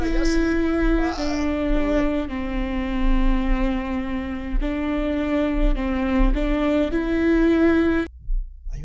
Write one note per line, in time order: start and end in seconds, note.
0.00 1.15 E4
1.16 2.28 D4
2.28 4.59 C4
4.60 5.75 D4
5.75 6.33 C4
6.34 6.91 D4
6.91 8.07 E4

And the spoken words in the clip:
allá sí, ah, brother, hay